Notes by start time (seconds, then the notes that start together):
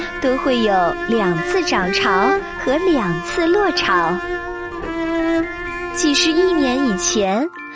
0.00 F4
1.83 G4
2.39 F4
4.85 E4
5.43 F4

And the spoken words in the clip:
都会有两次涨潮和两次落潮。几十亿年以前，